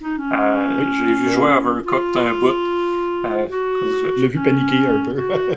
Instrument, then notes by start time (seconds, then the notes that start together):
clarinet
0.00 D#4
0.17 C#4
1.84 F4
3.48 F#4
4.30 C#4
5.14 F#4